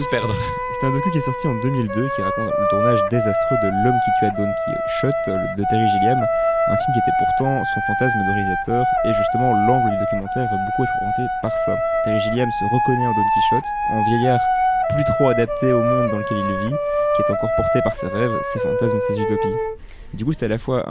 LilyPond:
\new Staff \with { instrumentName = "flute" } { \time 4/4 \tempo 4 = 97 b'2. cis''4 | d''4 e''4 fis''4 e''4~ | e''4 fis''4 e''4 fis''4 | g''2 fis''8 e''8 fis''4 |
e''8 fis''2 e''4. | gis''4 a''4 gis''4 fis''4 | e''4 d''4 cis''4 d''4 | e''4 cis''4 b'4 a'4 | }